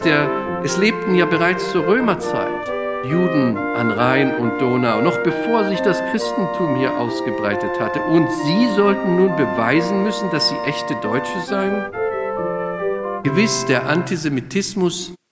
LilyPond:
<<
  \new Staff \with { instrumentName = "trumpet" } { \time 4/4 \tempo 4 = 136 a'4. ais'8 c''2~ | c''4 d''2 dis''4 | f''4 g''4 f''2 | g''4 a''4 ais''2~ |
ais''4 a''2 ais''4~ | ais''4 a''4 ais''2~ | ais''4 a''4 g''4 f''8 e''8 | d''2 c''2 | }
  \new Staff \with { instrumentName = "horn" } { \time 4/4 e'4 f'8 g'8 a'4. ais'8 | c''8 a'8 f'4 d''4 c''4 | ais'2. d''4 | dis''2 d''2 |
c''2. d''4 | dis''2 d''2~ | d''2 e''8 d''8 c''4~ | c''4 b'4 g'2 | }
  \new Staff \with { instrumentName = "trombone" } { \time 4/4 c'2 f'2~ | f'8 dis'8 d'4 g'2 | f'4 dis'4 f'4 ais'4~ | ais'4 c''4 f'2 |
g'4 f'2. | g'4 f'2.~ | f'2 g'4 a'4~ | a'4 g'8 f'8 e'2 | }
  \new Staff \with { instrumentName = "tuba" } { \time 4/4 a8 g8 f4. dis8 f8 g8 | a8 f8 ais4 b4 c'4 | d'4 dis'4 d'4 ais4 | dis'4 c'4 ais4 d'4 |
e'4 f'4 dis'4 d'4 | c'2 ais2~ | ais4 b4 c'8 b8 a8 g8 | f4 g4 c2 | }
>>